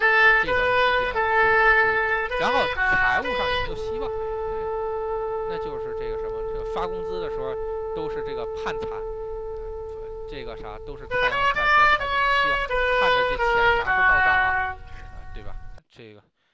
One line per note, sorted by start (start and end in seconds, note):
0.00 0.46 A4
0.47 1.14 B4
1.14 2.30 A4
2.30 2.76 B4
2.76 3.22 F#4
3.23 3.68 B4
3.68 11.06 A4
11.10 11.31 B4
11.31 11.54 C#5
11.55 11.99 D5
11.99 12.68 C#5
12.69 13.38 B4
13.38 13.84 A#4
13.85 14.78 F#4